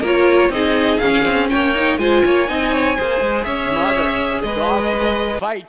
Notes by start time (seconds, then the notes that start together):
0.00 A#3 F4 A#4 C#5
0.49 C4 D#4 G#4 D#5
0.98 C#4 F5
1.24 C4
1.49 A#3 C#5 G5
1.74 D#4
1.97 G#3 F4 C5 G#5
2.24 A#3 C#5
2.47 C4 D#4 D#5
2.72 C#5
2.96 A#3 G#4 C5
3.20 G#3
3.43 C#4 C#5 E5
4.42 G#3 B4 D#5